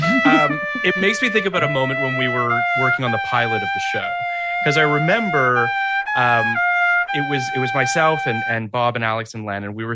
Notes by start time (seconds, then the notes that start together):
0.01 E5
0.49 D5
1.52 E5
2.48 F5
3.05 G5
4.01 F5
5.54 G5
6.05 G#5
6.55 F5
7.07 G5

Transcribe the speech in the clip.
um, it makes me think about a moment when we were working on the pilot of the show because I remember um, it was it was myself and and Bob and Alex and Len and we were